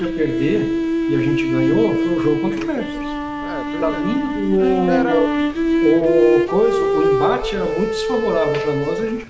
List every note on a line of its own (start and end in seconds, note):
0.00 2.77 E4
2.79 4.59 D4
4.59 5.06 C4
5.07 5.53 D4
5.55 6.01 E4
6.04 6.47 F4
6.47 7.38 G4
7.38 9.23 A4